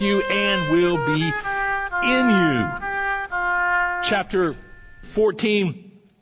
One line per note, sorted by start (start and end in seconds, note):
0.00 0.93 C5
0.93 1.17 A#4
1.19 1.43 G#4
1.43 1.90 G4
1.90 2.80 F4
2.80 3.27 G4
3.30 4.24 F4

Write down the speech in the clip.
you and will be in you. Chapter 14